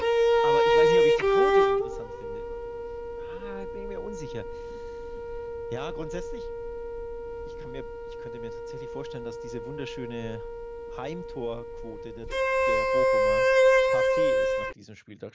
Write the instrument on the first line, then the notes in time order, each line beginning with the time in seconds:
violin
0.00 A#4
1.21 G4
1.80 A#4
12.30 C5